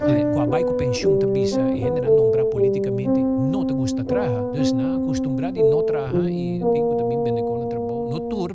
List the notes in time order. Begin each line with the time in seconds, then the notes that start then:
0.00 D4
0.49 B3
1.03 G3
1.51 C4
1.81 B3
2.04 A3
2.55 G3
3.04 C4
4.08 B3
4.57 C4
5.56 A3
6.12 F3
6.61 A#3